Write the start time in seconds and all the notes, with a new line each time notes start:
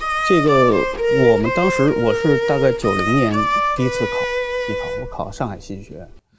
0.00 D#5
0.48 D5
0.72 C5
0.98 A#4
1.44 C5
1.88 A#4
2.83 D#5
3.32 D5
3.77 B4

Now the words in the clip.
这个我们当时我是大概九零年第一次考艺考，我考上海戏剧学院，